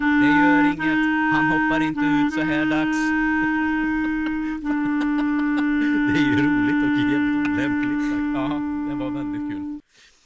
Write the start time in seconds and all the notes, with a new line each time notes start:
0.00 D4
0.77 D#4
1.93 D4
2.29 D#4
4.61 D4